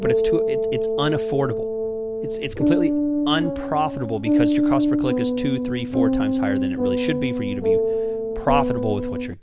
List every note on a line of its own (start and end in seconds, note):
0.00 2.54 A3
2.59 3.40 D4
3.40 4.24 C#4
4.24 5.07 D4
5.07 5.92 B3
5.92 6.76 C4
6.77 7.61 B3
7.61 8.46 A3
8.46 9.30 B3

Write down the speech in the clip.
but it's too it's it's unaffordable it's it's completely unprofitable because your cost per click is two three four times higher than it really should be for you to be profitable with what you're